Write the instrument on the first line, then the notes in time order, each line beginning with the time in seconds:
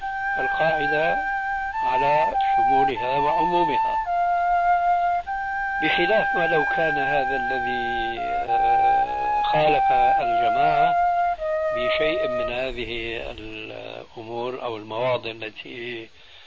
flute
0.00 G5
1.72 A5
2.32 G5
2.94 A5
4.05 F5
5.25 G5
8.16 F5
8.47 G5
9.03 G#5
9.63 G5
10.20 F5
11.37 D#5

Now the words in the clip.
القاعدة على شمولها وعمومها. بخلاف ما لو كان هذا الذي آه، خالف الجماعة بشيء من هذه الأمور أو المواضع التي